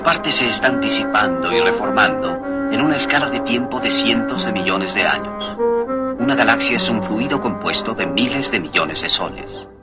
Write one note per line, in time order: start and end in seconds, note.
0.00 0.60 G#3
0.60 1.18 C#4
1.18 1.48 C4
1.50 1.80 A#3
1.80 2.40 C4
2.40 3.15 C#4
3.16 3.75 C#3
3.75 4.34 C#4
4.34 4.94 F#3
4.96 5.56 G#3
5.56 5.85 A#3
5.85 6.15 C4
6.16 6.73 C#4
6.73 7.33 F#3
7.33 7.93 G#3
7.95 8.55 C#3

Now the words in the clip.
partes se están disipando y reformando en una escala de tiempo de cientos de millones de años. Una galaxia es un fluido compuesto de miles de millones de soles,